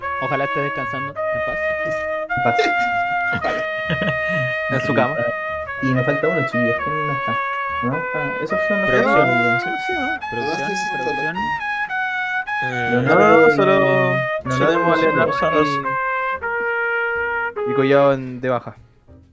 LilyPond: \new Staff \with { instrumentName = "trumpet" } { \time 4/4 \tempo 4 = 106 cis''2 dis''2 | f''2 dis''2~ | dis''2 cis''8 dis''8 e''8 dis''8 | cis''2 b'4 dis''4 |
f''4 fis''4 gis''2 | ais''8 gis''8 fis''4 gis''8 fis''8 f''4 | dis''4. cis''8 c''4 cis''4 | c''4 ais'2 gis'4 | }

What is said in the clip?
Ojalá esté descansando en paz. En paz. Ojalá. En su cama. Y me falta uno, chiquillos. ¿Quién no está? ¿No? Está- Esos son los Producción. que- Sí, ¿no? Producción, son. Eh, No, no, no, solo Leonardo tenemos a y- Leonardo y, y Collado en, de baja.